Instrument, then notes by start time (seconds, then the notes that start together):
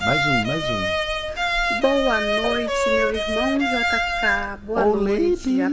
violin
0.00 F5
0.44 D#5
1.36 F5
1.81 D#5
2.67 C#5
3.14 D#5
3.59 F5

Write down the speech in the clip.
Mais um, mais um. Boa noite, meu irmão JK. Boa noite.